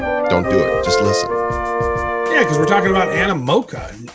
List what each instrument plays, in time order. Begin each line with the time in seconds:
0.00 tuba B3, trombone D4, horn D5, trumpet G5
0.23 trumpet F5
0.42 tuba C4, trombone G4, horn C5, trumpet D#5
0.67 tuba A#3
0.84 tuba A3, trombone F4, trumpet F5
1.07 trumpet D#5
1.27 tuba A#3, horn A#4, trumpet D5
2.49 tuba A3
2.88 tuba G3, trombone G4, trumpet D#5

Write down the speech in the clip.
Don't do it. Just listen. Yeah, because we're talking about Animoca.